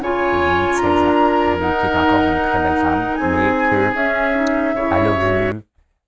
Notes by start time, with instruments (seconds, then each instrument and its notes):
0.00 bassoon C#3, clarinet F4, oboe C#5, flute G#5
0.76 bassoon D4, oboe A#4, flute A#5
1.59 bassoon D#4, clarinet D#4, flute F#5
3.14 bassoon C4, oboe G#4, flute G#5
3.94 bassoon C#4, clarinet C#4, flute E5
4.35 clarinet D#4
4.75 bassoon C#3, clarinet E4, oboe C#5
5.16 clarinet F#4